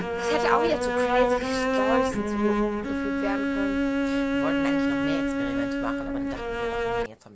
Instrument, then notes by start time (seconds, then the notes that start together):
cello
0.00 A#3
0.71 B3
1.41 C4
2.13 G#3
2.84 C#4
6.35 A#3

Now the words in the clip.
Das hätte auch wieder zu crazy Stories hinzugefügt werden können. Wir wollten eigentlich noch mehr Experimente machen, aber dann dachten wir, ach nee, jetzt haben